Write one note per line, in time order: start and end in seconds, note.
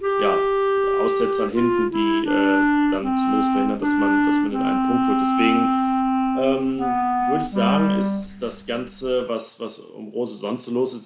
0.00 1.50 G4
1.52 1.90 F4
1.90 2.24 E4
2.24 2.99 D4
3.01 3.76 C4
3.79 4.50 D4
4.50 6.75 C4
6.75 7.49 B3
7.49 8.24 G3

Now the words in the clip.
ja, Aussetzern hinten, die äh, dann zumindest verhindern, dass man, dass man den einen Punkt holt. Deswegen ähm, würde ich sagen, ist das Ganze, was, was um Rose sonst so los ist,